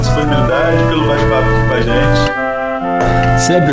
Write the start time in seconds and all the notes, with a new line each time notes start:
0.00 G#3 B3 B4 E5
0.25 F#3 A4 D5
0.46 E3 E4 G#4 C#5
0.70 D5
0.96 A3 A4 C#5
1.86 B3 D4 G4 D5
2.34 C4 E5
2.78 F3 A4 F5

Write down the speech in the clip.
disponibilidade, pelo bate-papo aqui com a gente. Sempre